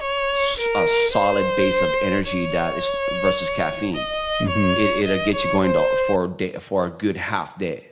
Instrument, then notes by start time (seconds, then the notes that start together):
violin
0.00 C#5
0.56 A#4
1.10 C5
2.23 C#5
3.94 D#5
4.47 C#5
5.03 D#5
5.32 C#5
5.61 C5